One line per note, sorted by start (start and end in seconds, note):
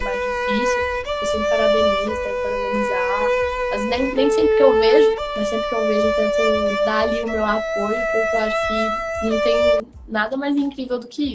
0.00 1.03 B4
1.05 2.07 D5
2.07 4.14 B4
4.16 5.17 A4
5.17 7.24 D5
7.27 9.30 E5
9.30 9.80 D5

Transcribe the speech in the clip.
mais difícil, eu sempre parabenizo, tento parabenizar. Mas nem, nem sempre que eu vejo, mas sempre que eu vejo, eu tento dar ali o meu apoio, porque eu acho que não tem nada mais incrível do que